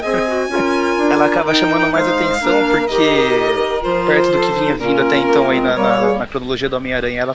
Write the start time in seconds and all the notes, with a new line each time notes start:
0.00 C4 G#4 D#5 G#5
0.27 F#4
0.48 C#4 F4 A#4
0.97 D4
1.42 D#4 G5
1.93 G#3 C5 F5
2.40 A#3 D4 A#4
2.87 D#3 G4 D#5
3.80 F3 F4 C5
4.31 A4
4.54 D#4
4.77 A#2 C#4 F4 A#4
5.26 A#3
5.47 G#3 C4
5.73 G3 A#3 A#4 C#5
5.97 G#4